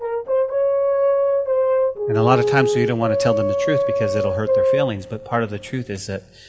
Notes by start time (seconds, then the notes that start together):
0.00 A#4
0.27 C5
0.49 C#5
1.45 C5
1.95 G#4
2.99 C#5
4.45 C5